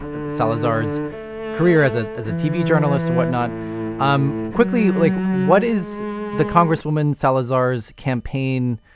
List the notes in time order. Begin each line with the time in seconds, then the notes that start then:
0.00 D3
1.11 A3
2.27 E3
3.38 A2
4.54 F#3
5.63 G#3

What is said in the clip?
Salazar's career as a as a TV journalist and whatnot. Um, quickly, like, what is the Congresswoman Salazar's campaign?